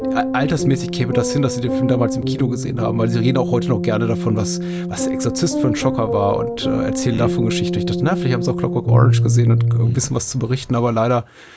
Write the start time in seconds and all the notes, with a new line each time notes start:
0.00 C4
0.58 F3
1.09 B3
1.66 C4
2.21 C3
2.76 F3
4.97 C4
5.50 D4
5.80 C4
6.05 A#3
6.62 C4
7.17 F3
8.85 A#2